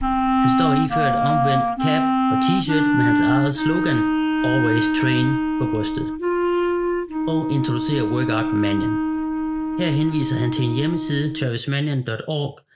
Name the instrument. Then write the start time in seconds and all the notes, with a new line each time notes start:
clarinet
0.01 C4
0.89 A#3
1.76 C4
2.65 D4
3.54 D#4
6.18 F4
7.07 D#4